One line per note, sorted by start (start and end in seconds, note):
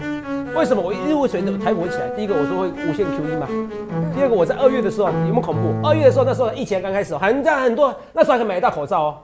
0.00 0.23 D4
0.23 0.45 C#4
0.45 0.90 B3
0.90 1.36 F#3
1.37 1.59 G3
1.59 1.82 A3
1.85 2.27 B3
2.27 2.74 C#4
2.77 3.00 D4
3.00 3.22 C#4
3.22 3.45 B3
3.47 3.69 A3
3.69 3.90 G#3
3.90 4.13 E3
4.14 4.36 F#3
4.36 4.59 G#3
4.60 5.06 A3
5.09 5.52 E3
5.52 6.44 A2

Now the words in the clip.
为什么我一路会随着台股会起来？第一个我说会无限 QE 嘛，第二个，我在二月的时候有没有恐怖？二月的时候，那时候疫情刚开始，好像很多那时候还可以买得到口罩哦。